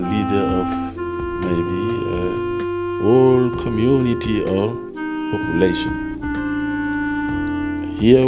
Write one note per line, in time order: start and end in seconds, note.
0.00 0.93 C4
0.94 4.93 F4
4.93 6.17 D#4
6.18 8.04 D4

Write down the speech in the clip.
leader of maybe a whole community or population. Here